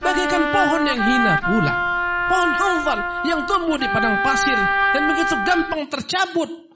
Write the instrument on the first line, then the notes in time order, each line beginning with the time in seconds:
oboe
0.02 D4
0.96 G4
1.41 F4
3.79 G4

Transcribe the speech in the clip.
Bagaikan pohon yang hina pula. Pohon hanzal yang tumbuh di padang pasir dan begitu gampang tercabut.